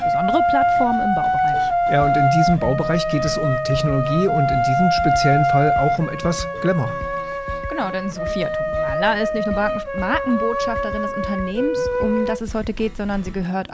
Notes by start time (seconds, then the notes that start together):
0.00 F5
0.85 F#5
1.69 F5
2.57 D#5
4.25 F5
5.99 C#5
8.15 D#5
9.85 C#5
11.54 B4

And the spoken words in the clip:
besondere Plattform im Baubereich. Ja, und in diesem Baubereich geht es um Technologie und in diesem speziellen Fall auch um etwas Glamour. Genau, denn Sophia Tomala ist nicht nur Markenbotschafterin des Unternehmens, um das es heute geht, sondern sie gehört